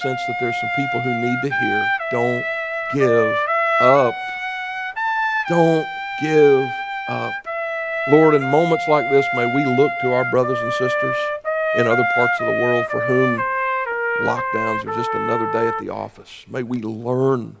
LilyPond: \new Staff \with { instrumentName = "trumpet" } { \time 4/4 \tempo 4 = 121 f''2. g''4 | e''2 d''4 e''4 | fis''2 a''4 g''4~ | g''2. e''4~ |
e''4 f''2.~ | f''4 d''2 dis''4 | f''4 dis''4 d''4 c''4 | ais'4 c''4 a'2 | }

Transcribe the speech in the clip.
sense that there's some people who need to hear don't give up. Don't give up. Lord, in moments like this, may we look to our brothers and sisters in other parts of the world for whom lockdowns are just another day at the office. May we learn